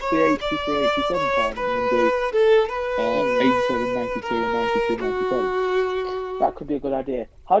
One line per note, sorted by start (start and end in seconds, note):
0.00 0.38 C#5
0.41 1.13 D5
1.13 1.52 C#5
1.56 2.31 B4
2.31 2.69 A4
2.69 4.21 B4
4.21 4.98 A#4
4.99 6.53 F#4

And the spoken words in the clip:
to the 83, 87 pound and then do uh, Hmm. 87, 92 and 92, 97? That could be a good idea. How